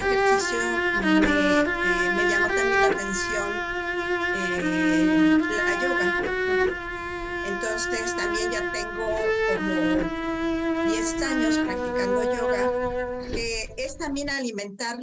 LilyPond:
\new Staff \with { instrumentName = "cello" } { \time 4/4 \tempo 4 = 144 g'4 f'4. dis'8 d'4 | f'2 g'4 f'4~ | f'2. dis'4~ | dis'4 f'2 fis'4 |
f'1~ | f'2 a'4 dis'4 | e'2. dis'4 | b1 | }